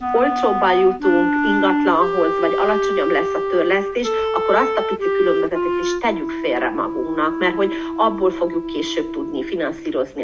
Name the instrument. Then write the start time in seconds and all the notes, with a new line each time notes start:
clarinet
0.00 B3
1.00 D4
1.97 G4
4.02 A4
4.99 G4
5.51 F4
6.01 E4